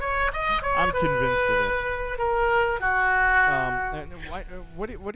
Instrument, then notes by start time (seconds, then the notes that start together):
oboe
0.00 C#5
0.33 D#5
0.62 C#5
0.93 B4
2.18 A#4
2.80 F#4